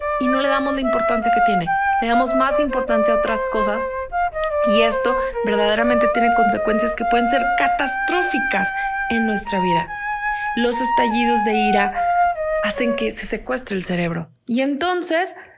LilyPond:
\new Staff \with { instrumentName = "flute" } { \time 4/4 \tempo 4 = 146 d''2 e''4 f''4 | g''4 f''8 e''8 d''8 c''8 d''4 | c''2 f''8 dis''8 d''4 | c''4 ais'4 d''4 f''4 |
dis''4 f''2 g''4~ | g''2. ais''4 | gis''2 ais''4 gis''4 | fis''4 f''4 dis''4 cis''4 | }